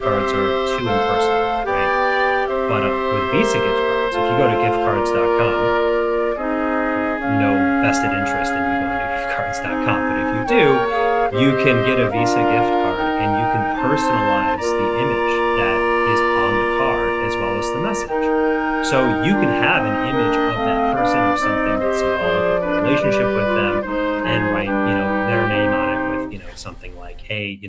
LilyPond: <<
  \new Staff \with { instrumentName = "flute" } { \time 4/4 \tempo 4 = 73 e''4 f''4 g''4 e''4~ | e''4 f''4 d''4.~ d''16 dis''16~ | dis''8. f''2. gis''16~ | gis''8. g''8 f''8 dis''4 f''4 g''16~ |
g''8. a''4 ais''2~ ais''16~ | ais''2 g''2~ | g''4 f''4 dis''4 d''4~ | d''4 c''4 b'4 c''4 | }
  \new Staff \with { instrumentName = "oboe" } { \time 4/4 c''2 d''4 c''4~ | c''2 ais'4.~ ais'16 gis'16~ | gis'1~ | gis'8. cis''4 c''4 ais'4~ ais'16~ |
ais'8. c''4 d''2~ d''16~ | d''2 ais'2 | dis''4. d''4 c''4 b'16 c''16 | b'4 c''8 gis'8 g'2 | }
  \new Staff \with { instrumentName = "clarinet" } { \time 4/4 g'4 a'4 g'2~ | g'4 f'2~ f'8. dis'16~ | dis'8. cis'2. dis'16~ | dis'8. ais'8 gis'8 g'4 f'4 dis'16~ |
dis'4.~ dis'16 f'2~ f'16~ | f'2 dis'4. f'8 | dis'8 d'8 c'8 d'8 dis'8 g'8 gis'8 d'8 | g'8 f'8 dis'4 d'8 dis'16 f'16 dis'4 | }
  \new Staff \with { instrumentName = "bassoon" } { \time 4/4 c'4 a4 b4 c'4 | ais4 a4 ais4.~ ais16 c'16~ | c'8. cis'4 cis4 cis'4 c'16~ | c'8. ais4 c'4 d'4 dis'16~ |
dis'8. c'4 ais2~ ais16~ | ais2 dis4 dis'8 d'8 | c'8 ais8 a8 b8 c'4 f4 | g4 gis8 f8 g4 c4 | }
>>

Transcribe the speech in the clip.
cards are too impersonal, right? But uh, with Visa gift cards, if you go to giftcards.com, no vested interest in you going to giftcards.com, but if you do, you can get a Visa gift card and you can personalize the image that is on the card as well as the message. So you can have an image of that person or something that's symbolic of your relationship with them and write, you know, their name on it with, you know, something like, hey, you